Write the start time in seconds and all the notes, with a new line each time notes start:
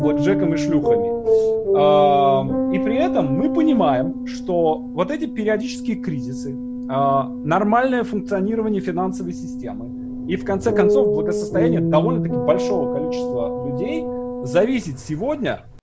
0.00 D4
0.83 A#3
1.23 A3
1.64 G3
2.48 C4
4.10 B3
10.68 G#3
11.52 E3
12.29 B3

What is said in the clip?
блэкджеком и шлюхами. И при этом мы понимаем, что вот эти периодические кризисы, а, нормальное функционирование финансовой системы и, в конце концов, благосостояние довольно-таки большого количества людей зависит сегодня